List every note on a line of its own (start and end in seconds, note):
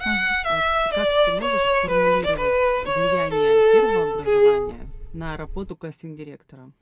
0.00 0.44 F#5
0.44 0.91 E5
0.91 1.39 D5
1.41 1.87 C#5
1.87 2.23 B4
2.24 2.35 D5
2.37 2.84 B4
2.85 3.30 C#5
3.30 4.23 A4
4.23 4.71 G#4